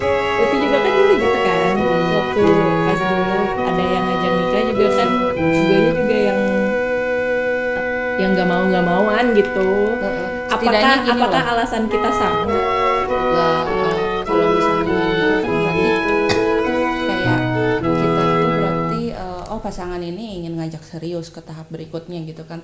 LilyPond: <<
  \new Staff \with { instrumentName = "oboe" } { \time 4/4 \tempo 4 = 101 e''2. dis''4 | cis''2 dis''2 | e''4 g''4 fis''2~ | fis''1~ |
fis''1 | dis''4 e''4 dis''4 cis''8 dis''8 | e''4 fis''4 gis''2 | fis''2 e''2 | }
  \new Staff \with { instrumentName = "violin" } { \time 4/4 cis''4 b'4 cis''4 b'4~ | b'4 ais'4 b'2~ | b'1~ | b'1~ |
b'1~ | b'4 cis''4 b'4 a'4 | b'4 a'4 gis'8 a'8 b'4~ | b'4. a'8 gis'2 | }
  \new Staff \with { instrumentName = "saxophone" } { \time 4/4 gis'2 fis'2 | gis'4 fis'2. | b4 e'4 dis'2~ | dis'1~ |
dis'1 | gis'4 fis'2. | e'4. dis'8 e'2~ | e'4 dis'4 b2 | }
  \new Staff \with { instrumentName = "tuba" } { \time 4/4 cis'4 gis4 ais4 b4 | e4 fis4 b2 | g8 fis8 e4 b2~ | b1~ |
b1~ | b4 ais4 b4 fis4 | gis4 fis4 e8 fis8 gis8 a8 | b4 b,4 e2 | }
>>